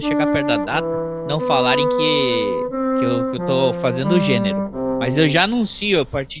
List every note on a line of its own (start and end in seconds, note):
0.00 0.67 D4
0.70 1.36 E3
1.36 2.69 B3
2.69 3.36 C4
3.36 4.02 F3
4.02 4.68 G3
4.71 5.38 C3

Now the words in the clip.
chegar perto da data, não falarem que, que, eu, tô fazendo gênero. Mas eu já anuncio a partir